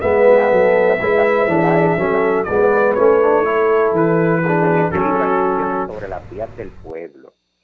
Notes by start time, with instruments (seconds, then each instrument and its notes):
0.00 tuba G#3, trombone B3, horn B4, trumpet E5
0.49 tuba F#3, horn A4
1.01 tuba G#3, trombone E4, horn B4
1.46 tuba E3, trombone D4, horn G#4
1.97 tuba F#3, trombone C#4, horn A4
2.44 tuba G#3, trombone B3, horn B4, trumpet D5
2.94 tuba A3, trombone C#4, trumpet C#5
3.21 trombone D4
3.44 trombone E4, horn A4
3.92 tuba E3, trumpet B4
4.41 horn G#4
4.47 trombone D4
4.91 tuba F#3, trombone C#4, horn F#4, trumpet A4